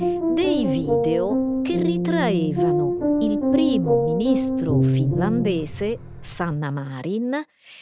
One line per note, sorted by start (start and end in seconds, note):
0.00 0.20 F4
0.20 0.41 E4
0.43 0.62 D4
0.62 0.83 C4
0.87 1.29 A#3
1.29 1.71 C4
1.71 2.56 F3
2.56 2.98 F4
3.01 3.40 D4
3.40 3.83 C4
3.86 4.24 A#3
4.24 4.67 C4
4.68 5.10 C3
5.10 5.53 F3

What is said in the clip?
dei video che ritraevano il primo ministro finlandese, Sanna Marin,